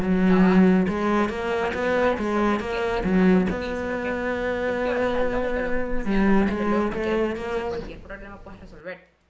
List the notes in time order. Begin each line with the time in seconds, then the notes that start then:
0.00 F#3
0.88 G#3
1.29 A#3
1.73 B3
2.18 G#3
2.59 A#3
3.03 F#3
3.49 B3
6.05 G3
6.48 G#3
6.92 A3
7.35 A#3